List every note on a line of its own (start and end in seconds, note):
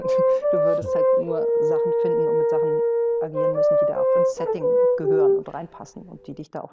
0.00 0.41 C5
0.41 0.83 D5
0.84 1.25 C5
1.26 3.33 A#4
3.33 3.54 C5
3.54 3.94 D5
3.94 4.36 C5
4.37 4.46 B4
4.46 4.56 A4
4.60 5.02 B4
5.03 5.44 G4